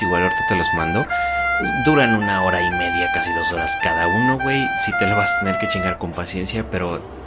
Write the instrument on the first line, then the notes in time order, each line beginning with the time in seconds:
trumpet
0.00 A5
0.79 G5
1.09 F5
1.63 G5
2.20 A5
2.71 G5
3.25 A5
3.56 G5
3.80 A5
4.38 G5
4.91 F5
5.44 E5